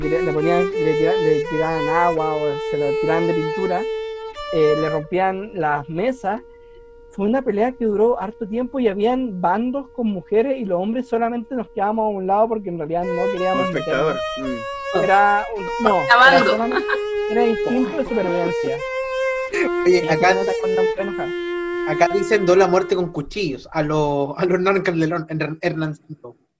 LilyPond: \new Staff \with { instrumentName = "violin" } { \time 4/4 \tempo 4 = 83 fis'8 g'8 a'4 b'4 a'4~ | a'2 d''4 ais'4~ | ais'1~ | ais'1~ |
ais'2 b'8 cis''8 dis''4 | cis''4. ais'8 c''4 gis'4~ | gis'4 ais'4 c''4 f'8 ais'8~ | ais'8 a'8 f'2. | }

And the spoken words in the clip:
tira- le ponían, le, tira- le tiraban agua o se la tiraban de pintura, eh, le rompían las mesas. Fue una pelea que duró harto tiempo y habían bandos con mujeres y los hombres solamente nos quedábamos a un lado porque en realidad no queríamos espectador. meternos. Mm. Era un, no, era, era instinto de supervivencia. Oye, acá, una mujer enojada. Acá dicen do la muerte con cuchillos. A los a los Hernán Calderón, Hernán- Hernancito.